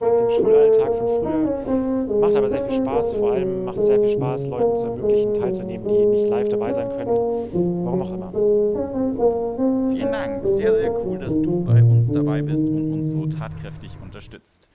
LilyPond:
\new Staff \with { instrumentName = "tuba" } { \time 4/4 \tempo 4 = 144 ais4 a4 ais4 dis'8 cis'8 | c'4 gis4 cis'8 c'8 ais8 gis8 | fis4 gis4 cis4 ais4 | gis4 fis4 gis2 |
cis'4 ais4 f4 fis4 | gis4 cis'8 c'8 ais4 c'4 | cis'4 g8 a8 ais8 fis8 dis8 f8 | ais,4 d4 dis2 | }